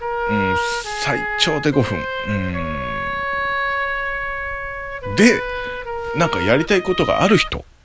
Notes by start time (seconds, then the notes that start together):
0.00 A#4
0.84 G#4
1.72 C5
2.53 C#5
5.02 B4
5.85 A#4
6.67 D#5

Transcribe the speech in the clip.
うん、最長で5分。うん。で、なんかやりたいことがある人、